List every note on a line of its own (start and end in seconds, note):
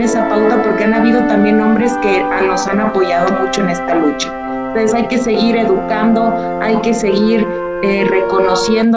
0.00 0.89 C#4
0.00 0.90 E4
0.00 1.76 A4
0.00 0.91 E5
0.90 2.66 D4
0.90 1.80 D4
0.90 1.80 F#5
1.79 2.65 B3
1.79 5.31 G4
1.79 2.66 G5
2.65 4.41 C4
2.65 7.07 C4
2.65 5.31 E5
4.45 5.31 C3
5.31 7.96 F3
5.31 7.95 A4
5.31 7.06 F5
7.06 8.84 F4
7.06 7.94 C5
7.95 8.84 A#3
7.95 8.83 A#4
7.95 8.84 C#5